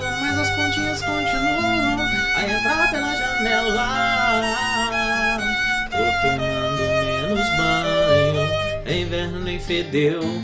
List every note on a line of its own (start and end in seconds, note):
0.00 0.98 F#5
1.01 1.97 F5
1.97 2.45 F#5
2.47 2.93 G#5
2.93 3.91 F#5
3.95 4.41 F5
4.41 4.90 A#5
4.92 5.38 G#5
5.38 5.87 F#5
5.91 6.38 F5
6.38 7.35 D#5
7.35 7.83 F5
7.83 8.32 D5
8.33 8.82 D#5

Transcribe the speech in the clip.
mas as continhas continuam a entrar pela janela. Tô tomando menos banho, é inverno nem fedeu.